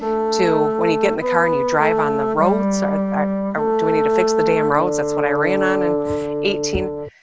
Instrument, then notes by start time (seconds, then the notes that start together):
bassoon
0.00 A3
1.19 B3
1.77 A3
2.37 G3
3.55 A3
4.72 D3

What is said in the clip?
To when you get in the car and you drive on the roads, do we need to fix the damn roads? That's what I ran on in 18.